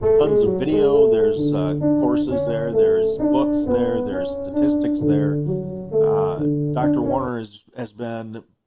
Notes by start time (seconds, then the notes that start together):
0.01 A3
0.25 G#3
0.45 F#3
0.71 G#3
0.92 A3
1.36 D3
1.81 D4
2.29 C#4
2.72 A3
3.19 D4
3.66 B3
4.11 C#4
4.53 D4
5.01 D3
5.46 F#3
5.91 A3
6.37 D3
6.80 D4
7.04 C#4